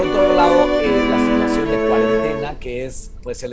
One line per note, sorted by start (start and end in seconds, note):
0.00 0.81 B3
0.00 0.83 D4
0.00 0.83 F#4
0.00 1.65 D5
0.83 1.64 G#3
0.83 1.64 B3
0.83 2.45 E4
1.64 2.45 A3
1.64 2.46 A3
1.64 2.47 C#5